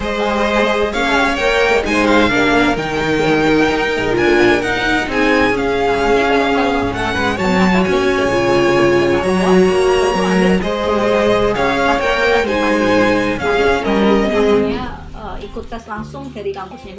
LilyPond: <<
  \new Staff \with { instrumentName = "violin" } { \time 4/4 \tempo 4 = 130 dis''2 f''4 g''4 | gis''8 f''4. g''2~ | g''4 gis''4 fis''4 gis''4 | f''2. fis''4 |
a''4 gis''2. | ais''2. dis''4~ | dis''4 f''4 g''4 gis''4~ | gis''4 f''4 dis''2 | }
  \new Staff \with { instrumentName = "violin" } { \time 4/4 c''2 cis''2 | c''4 ais'2.~ | ais'2. gis'4~ | gis'2. a'8 b'8 |
cis''1~ | cis''2. c''4~ | c''4 cis''2 c''4~ | c''4 gis'4 ais'4 gis'4 | }
  \new Staff \with { instrumentName = "viola" } { \time 4/4 gis'2. ais'4 | dis'4 d'4 dis'2~ | dis'4 f'4 dis'2 | cis'1 |
fis'2 f'2 | fis'2 ais'4 gis'4~ | gis'2 ais'4 dis'4~ | dis'4 cis'2 c'4 | }
  \new Staff \with { instrumentName = "cello" } { \time 4/4 gis2 cis'4 ais4 | gis4 ais4 dis2 | dis'4 d'4 dis'4 c'4 | cis'2. a8 gis8 |
fis4 cis'4 cis2 | fis4 ais4 fis4 gis4~ | gis4 cis'4 ais4 gis4~ | gis4 cis'4 g4 gis4 | }
>>